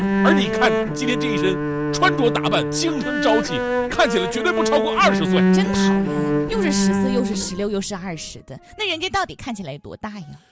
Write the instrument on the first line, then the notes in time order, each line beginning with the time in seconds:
cello
0.00 G3
0.43 A3
0.88 D3
3.02 D4
3.47 B3
3.92 A#3
4.33 A3
5.01 G3
5.21 F#3
5.66 G3
6.04 D3
6.53 G3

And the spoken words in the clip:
而你看，你今天这一身穿着打扮，青春朝气，看起来绝对不超过二十岁。真讨厌，又是十四，又是十六，又是二十的，那人家到底看起来有多大呀？